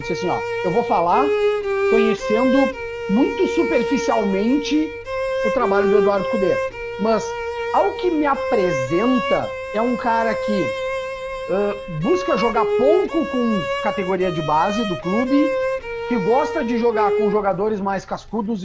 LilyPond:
\new Staff \with { instrumentName = "violin" } { \time 4/4 \tempo 4 = 110 ais'2 gis'4 g'4 | c''4 ais'2.~ | ais'4~ ais'16 c''4 g'4 c''8.~ | c''16 ais'2. c''8.~ |
c''16 cis''4 c''2~ c''8.~ | c''2 cis''4 gis'4 | cis''2 dis''4. cis''8 | c''4 ais'2 gis'4 | }